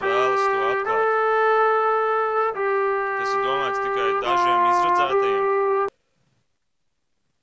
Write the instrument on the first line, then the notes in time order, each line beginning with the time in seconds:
trombone
0.01 G4
0.85 A4
2.55 G4
4.24 F4
5.09 G4